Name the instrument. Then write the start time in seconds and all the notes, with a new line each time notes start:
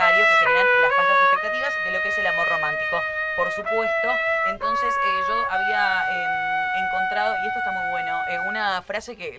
trumpet
0.00 E5
0.45 B4
0.90 C#5
1.35 D#5
3.65 E5
4.60 C#5
5.52 F#5